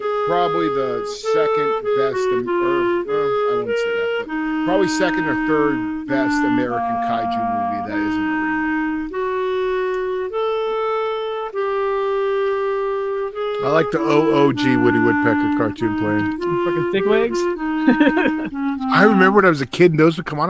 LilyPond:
\new Staff \with { instrumentName = "clarinet" } { \time 4/4 \tempo 4 = 99 gis'2 a'4 gis'8 fis'8 | f'4 gis'4 ais'4 dis'4~ | dis'2 d'4 ais4~ | ais4 dis'2 fis'4~ |
fis'4 a'2 g'4~ | g'2 gis'4 e'4 | d'2 dis'4 f'4 | g'8 f'8 dis'4. cis'8 c'4 | }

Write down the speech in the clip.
probably the second best, um, or well, I wouldn't say that, but probably second or third best American kaiju movie that isn't a remake. I like the OOG Woody Woodpecker cartoon playing. Fucking thick legs. I remember when I was a kid and those would come on.